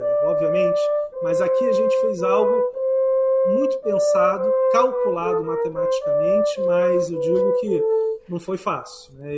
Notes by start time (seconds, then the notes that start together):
0.00 D5
1.12 C5
2.17 B4
2.73 C5
3.82 D5
4.36 C5
4.89 B4
5.21 A4
5.44 A#4
5.74 C5
6.00 D5
6.55 C5
7.12 B4
7.66 A4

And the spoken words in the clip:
obviamente, mas aqui a gente fez algo muito pensado, calculado matematicamente, mas eu digo que não foi fácil. Né?